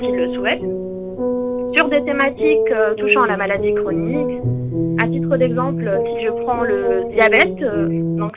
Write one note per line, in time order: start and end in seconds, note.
0.00 0.59 B3
0.60 1.16 F#3
1.16 2.35 B3
2.38 2.96 A3
2.96 3.26 G#3
3.26 3.56 F#3
3.56 3.86 G#3
3.87 4.12 E3
4.12 4.41 B3
4.43 4.71 B2
4.71 5.90 E3
5.93 6.52 A#3
6.55 6.82 B3
6.82 7.12 A#3
7.13 7.41 G#3
7.41 7.71 F#3
7.71 8.30 E3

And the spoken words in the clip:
s'ils le souhaitent sur des thématiques euh, touchant à la maladie chronique, à titre d'exemple, si je prends le diabète, euh, donc